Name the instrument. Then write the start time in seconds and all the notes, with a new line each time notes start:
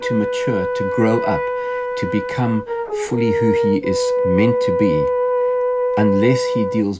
horn
0.00 B4
2.67 A#4
2.88 G#4
3.08 A#4
3.82 B4